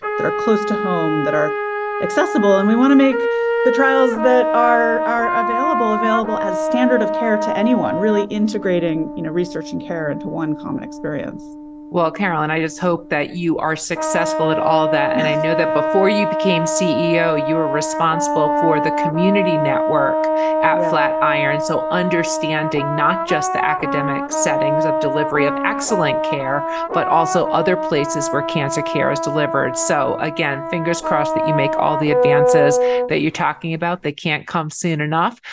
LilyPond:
\new Staff \with { instrumentName = "trombone" } { \time 4/4 \tempo 4 = 58 gis'2. ais'4 | dis'4 f'4 dis'2 | d'1~ | d'4. dis'2~ dis'8~ |
dis'4. d'4 dis'4.~ | dis'2 e'8 fis'8 cis'8 dis'8~ | dis'8 cis'8 dis'8 e'8 fis'8 dis'8 e'4~ | e'2 dis'4 b4 | }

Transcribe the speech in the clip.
that are close to home, that are accessible. And we want to make the trials that are are available available as standard of care to anyone really integrating you know research and care into one common experience well, Carolyn, I just hope that you are successful at all of that. And I know that before you became CEO, you were responsible for the community network at yeah. Flatiron. So, understanding not just the academic settings of delivery of excellent care, but also other places where cancer care is delivered. So, again, fingers crossed that you make all the advances that you're talking about. They can't come soon enough.